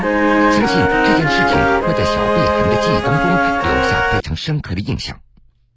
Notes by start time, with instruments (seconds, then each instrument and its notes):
0.00 cello G#3 D#4, flute C5, clarinet G#5
0.60 cello A#3 C#4, flute A#4, clarinet F#5
0.90 cello C4 D#4
1.19 cello C#4 F4, flute G#4, clarinet F5
1.51 cello G4, flute A#4
1.80 cello G#3 G#4, flute C5, clarinet D#5
3.02 cello C#4, flute C#5, clarinet F5
3.59 cello C4 A#4, clarinet F#5
3.92 cello A#3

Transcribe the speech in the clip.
相信这件事情会在小碧涵的记忆当中留下非常深刻的印象。